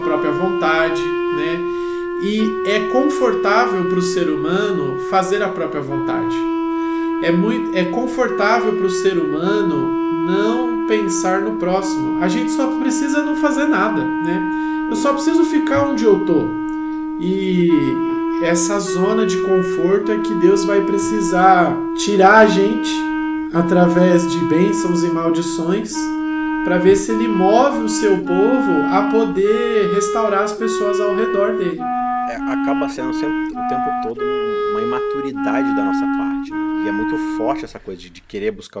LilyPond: \new Staff \with { instrumentName = "clarinet" } { \time 4/4 \tempo 4 = 51 f'2 fis'2~ | fis'4 e'2 fis'4 | e'2 dis'2~ | dis'2. e'4 |
fis'4 e'2 dis'4 | e'2 dis'4 e'8 dis'8 | cis'4 gis'4 fis'4 b8 cis'8 | dis'8 b8 gis'4 cis'4 dis'4 | }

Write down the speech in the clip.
própria vontade, né? E é confortável para o ser humano fazer a própria vontade. É, muito, é confortável para o ser humano não pensar no próximo. A gente só precisa não fazer nada, né? Eu só preciso ficar onde eu tô. E essa zona de conforto é que Deus vai precisar tirar a gente através de bênçãos e maldições para ver se ele move o seu povo a poder restaurar as pessoas ao redor dele é, acaba sendo sempre o tempo todo uma imaturidade da nossa parte, né? E é muito forte essa coisa de, de querer buscar